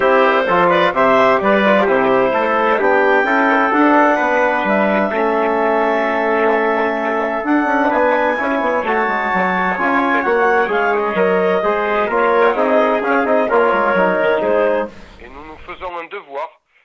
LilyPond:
<<
  \new Staff \with { instrumentName = "clarinet" } { \time 4/4 \tempo 4 = 129 c''4. d''8 e''4 d''4 | c''2 g''2 | fis''2 e''2~ | e''1 |
fis''4 gis''2 a''4~ | a''4 gis''4 fis''4 f''8 dis''8~ | dis''2 cis''4 dis''4 | f''8 dis''8 cis''2 c''4 | }
  \new Staff \with { instrumentName = "trumpet" } { \time 4/4 g'4 a'8 b'8 c''4 b'4 | g'4 a'4 g'4 a'4~ | a'4 b'2 a'4~ | a'1~ |
a'4 b'4 cis''2~ | cis''1~ | cis''4 c''4 ais'4 gis'4~ | gis'4 ais'2 gis'4 | }
  \new Staff \with { instrumentName = "trombone" } { \time 4/4 e'4 f'4 g'4. f'8 | e'2 d'4 e'4 | d'2. cis'4~ | cis'1 |
d'2 e'4 fis'4~ | fis'4 f'4 fis'4 gis'4 | ais'4 gis'4 f'4 dis'4 | cis'8 dis'8 f'4 dis'2 | }
  \new Staff \with { instrumentName = "bassoon" } { \time 4/4 c'4 f4 c4 g4 | c4 a4 b4 cis'4 | d'4 b4 g4 a4~ | a1 |
d'8 cis'8 b4 cis'8 b8 a8 gis8 | fis4 cis'4 ais4 gis4 | fis4 gis4 ais4 c'4 | cis'8 c'8 ais8 gis8 fis8 dis8 gis4 | }
>>